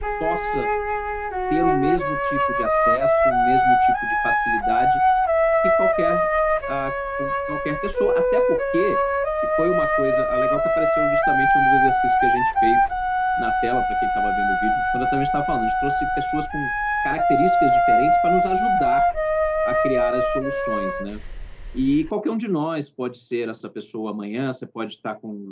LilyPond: \new Staff \with { instrumentName = "flute" } { \time 4/4 \tempo 4 = 91 gis'2 fis'4 cis''4 | dis''8 e''8 fis''4 gis''4 fis''4 | e''4 dis''4 cis''2 | b'4 cis''4 dis''2 |
e''4 g''4 fis''8 g''16 a''16 g''8 fis''8~ | fis''1~ | fis''4 gis''4 f''2 | fis''8 f''8 dis''2 cis''4 | }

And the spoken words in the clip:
possa ter o mesmo tipo de acesso, o mesmo tipo de facilidade que qualquer, uh, qualquer pessoa, até porque, e foi uma coisa legal que apareceu justamente um dos exercícios que a gente fez na tela, para quem estava vendo o vídeo, quando eu também estava falando, a gente trouxe pessoas com características diferentes para nos ajudar a criar as soluções, né? E qualquer um de nós pode ser essa pessoa amanhã, você pode estar com o